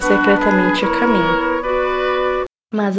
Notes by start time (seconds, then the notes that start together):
0.00 B3 D4 F#4 B4
0.40 G#4
0.80 E4 A#4 C#5
1.62 F#4 B4 D5